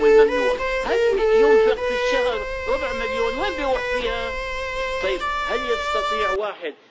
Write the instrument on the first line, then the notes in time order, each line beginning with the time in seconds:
viola
0.00 A4
0.28 B4
0.58 C5
0.87 A#4
1.17 A4
1.77 B4
2.32 C5
3.74 B4
4.05 C5
5.20 D5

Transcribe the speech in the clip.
والممنوع. هل ينفق في الشهر ربع مليون؟ وين بيروح فيها؟ طيب هل يستطيع واحد؟